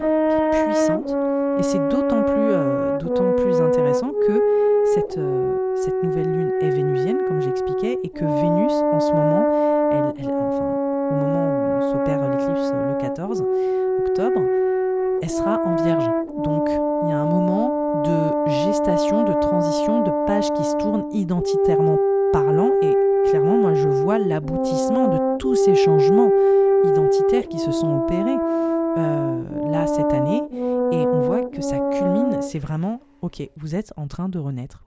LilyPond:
\new Staff \with { instrumentName = "horn" } { \time 4/4 \tempo 4 = 59 dis'4 cis'2 b4 | gis'4 fis'2. | d'2 cis'2~ | cis'4 fis'2 e'4 |
d'1~ | d'4 g'2. | c'4 g'2 e'4~ | e'4 d'4 b4 cis'4 | }